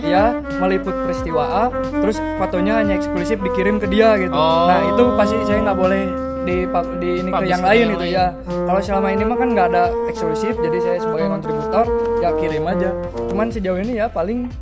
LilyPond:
\new Staff \with { instrumentName = "bassoon" } { \time 4/4 \tempo 4 = 142 d'4 cis'4 c'4 b4 | c'8 d'8 dis'4 d'2 | b4 c'2.~ | c'1~ |
c'1 | f4 a4 ais2 | a4 ais4 a8 g8 a4 | ais4 dis4 f4 ais,4 | }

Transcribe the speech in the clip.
ya meliput peristiwa A, terus fotonya hanya eksklusif dikirim ke dia gitu. Oh. Nah itu pasti saya nggak boleh di di ini ke Publish yang ke lain yang gitu lain. ya. Kalau selama ini mah kan nggak ada eksklusif, jadi saya sebagai kontributor ya kirim aja. Cuman sejauh ini ya paling